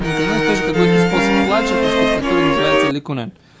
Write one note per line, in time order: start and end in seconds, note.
0.00 0.72 D#3
0.00 1.08 D#4
0.00 0.73 A#4
0.00 0.73 F#5
0.73 1.10 F3
0.73 1.09 A4
0.73 1.82 F5
1.09 1.47 G3
1.09 1.46 C#4
1.09 1.45 A#4
1.46 2.19 A3
1.46 2.19 C4
1.46 2.21 C5
1.82 2.18 D#5
2.19 2.91 A#3
2.19 2.56 C#4
2.19 2.55 F4
2.19 2.91 C#5
2.55 2.91 D#4
2.55 2.91 G4